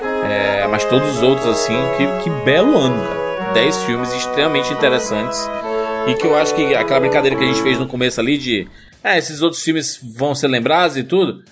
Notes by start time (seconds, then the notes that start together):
0.00 C4 D#4 G#4 G#5
0.31 A#4
0.55 G#3 G#4 C5 D#5
1.13 C#3 C#5 E5
1.40 D#3
1.70 E3
1.97 F#3
2.24 G#3 D#5
2.56 B4
2.82 E3 C#5
3.36 F#3 F#4 A#4
3.93 B2 B4 D#5
4.50 B3
4.76 A3
5.03 G#3 E4 E5
5.35 D#5
5.61 A3 A4 C#5
6.19 D3 F#4 B4
6.72 E3 E4 G#4
7.00 D4
7.28 A2 C#4 E4 A4